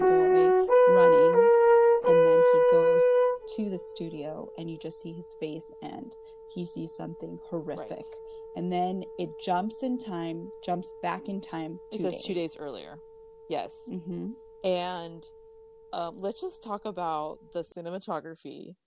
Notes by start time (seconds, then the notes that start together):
0.00 F#4
0.68 B4
1.34 A#4
2.04 B4
3.41 A4